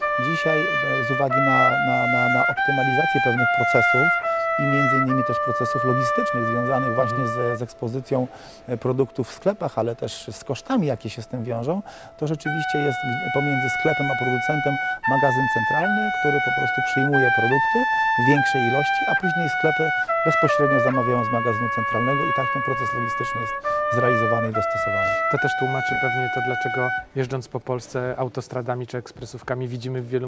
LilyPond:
\new Staff \with { instrumentName = "trumpet" } { \time 4/4 \tempo 4 = 71 d''4. e''8 f''4 g''4 | f''4 e''4 d''2~ | d''4 e''2.~ | e''2~ e''8. fis''4~ fis''16~ |
fis''4.~ fis''16 a''4 fis''4~ fis''16~ | fis''16 g''8 a''4 g''4 fis''4 e''16~ | e''16 d''8 cis''2.~ cis''16 | d''4 e''4 fis''2 | }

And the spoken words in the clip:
Dzisiaj e, z uwagi na, na, na, na optymalizację pewnych procesów i między innymi też procesów logistycznych związanych właśnie z, z ekspozycją e, produktów w sklepach, ale też z kosztami, jakie się z tym wiążą, to rzeczywiście jest pomiędzy sklepem a producentem magazyn centralny, który po prostu przyjmuje produkty w większej ilości, a później sklepy bezpośrednio zamawiają z magazynu centralnego i tak ten proces logistyczny jest zrealizowany i dostosowany. To też tłumaczy pewnie to, dlaczego jeżdżąc po Polsce autostradami czy ekspresówkami widzimy w wielu